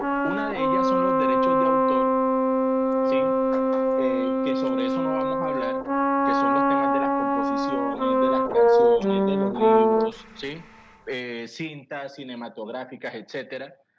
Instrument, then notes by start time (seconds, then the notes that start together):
trombone
0.00 C#4
0.56 C4
5.85 C#4
7.97 C4
8.51 A#3
9.00 G3
9.58 A3